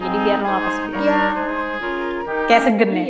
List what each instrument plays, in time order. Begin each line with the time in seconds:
0.00 bassoon G#2, clarinet C4, oboe D#4, flute G#4
0.43 bassoon G#3, clarinet D#4, oboe G#4, flute C5
0.90 bassoon G3, oboe A#4, flute C#5
1.34 bassoon G#3, oboe G#4, flute C5
1.80 bassoon C#3, clarinet F4, flute A#4
2.25 bassoon D#3, clarinet D#4, oboe G4
2.49 clarinet C#4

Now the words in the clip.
Jadi biar lo nggak kesepian. Ya, Kayak segen ya?